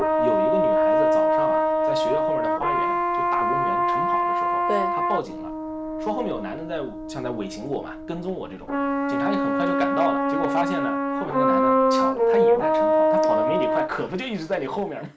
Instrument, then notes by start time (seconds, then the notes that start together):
trombone
0.00 D#4
2.62 F4
5.22 D#4
8.68 C#4
11.32 C4
12.15 A#3
12.60 D#4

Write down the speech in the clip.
有一个女孩子早上啊，在学校后面的花园，就大公园晨跑的时候，对她报警了，说后面有男的在像在尾行我嘛，跟踪我这种。警察也很快就赶到了，结果发现呢，后面那个男的巧了，他也在晨跑，他跑得没你快，可不就一直在你后面吗？